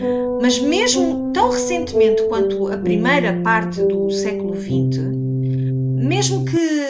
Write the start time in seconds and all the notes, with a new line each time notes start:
0.00 B3
0.92 C4
1.40 B3
1.92 A3
2.34 G3
2.82 F3
3.76 G3
4.68 C3